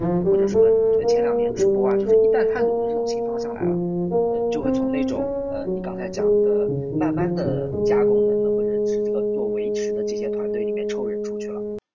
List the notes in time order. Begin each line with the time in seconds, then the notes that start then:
0.00 F3
0.24 G3
0.53 A3
1.02 A#3
1.57 G3
2.06 A3
2.56 A#3
3.61 F3
4.10 A#3
4.62 C4
5.15 C#4
5.65 F#3
6.17 G#3
6.68 C#3
6.91 D#3
7.18 F3
7.45 C#3
7.72 G#3